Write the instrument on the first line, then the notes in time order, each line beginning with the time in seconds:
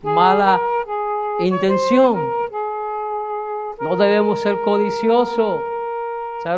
saxophone
0.03 G#4
0.43 A#4
0.84 G#4
1.48 C#5
1.66 C5
2.12 A#4
2.49 G#4
3.77 A#4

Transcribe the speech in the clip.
mala intención. No debemos ser codiciosos. ¿Sabe